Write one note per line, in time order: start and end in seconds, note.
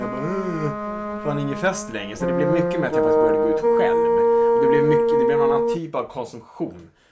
0.00 2.16 G#3
2.19 2.90 F3
2.90 3.60 D#3
3.60 5.77 A#3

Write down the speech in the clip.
Jag bara, äh, fan ingen fest längre. Så det blev mycket med att jag faktiskt började gå ut själv. Och det blev mycket, det blev en annan typ av konsumtion.